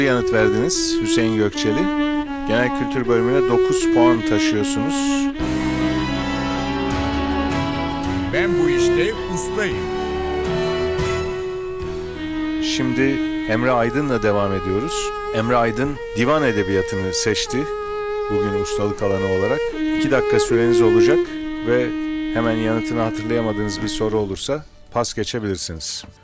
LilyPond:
\new Staff \with { instrumentName = "viola" } { \time 4/4 \tempo 4 = 79 fis'4 e'4 d'4 cis'4 | fis'4 e'8 dis'8 cis'4 dis'4 | cis'2. f'4 | fis'1 |
dis'2 gis'2~ | gis'4 ais'2 gis'4~ | gis'4 ais'4 dis'8 gis'8 f'4 | dis'1 | }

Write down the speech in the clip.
yanıt verdiniz Hüseyin Gökçeli. Genel kültür bölümüne 9 puan taşıyorsunuz. Ben bu işte ustayım. Şimdi Emre Aydın'la devam ediyoruz. Emre Aydın divan edebiyatını seçti. Bugün ustalık alanı olarak. 2 dakika süreniz olacak ve hemen yanıtını hatırlayamadığınız bir soru olursa pas geçebilirsiniz.